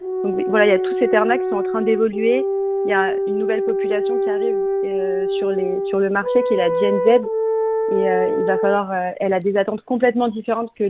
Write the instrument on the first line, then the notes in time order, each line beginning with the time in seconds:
horn
0.00 F#4
2.11 G4
6.22 B4
7.22 A4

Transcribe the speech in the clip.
Donc voilà, il y a tous ces termes-là qui sont en train d'évoluer. Il y a une nouvelle population qui arrive sur, les, sur le marché, qui est la Gen Z, et euh, il va falloir, euh, elle a des attentes complètement différentes que les.